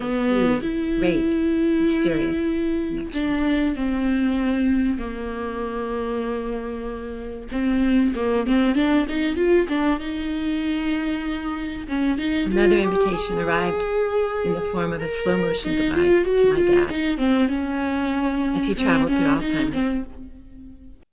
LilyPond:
\new Staff \with { instrumentName = "viola" } { \time 4/4 \tempo 4 = 96 b4 e'2.~ | e'4 d'4 c'2 | ais1 | c'4 ais8 c'8 d'8 dis'8 f'8 d'8 |
dis'2. cis'8 dis'8 | f'8 g'8 gis'2. | ais'4 dis'8 f'8 fis'8 f'8 dis'8 c'8 | cis'2 c'8 cis'8 dis'8 c'8 | }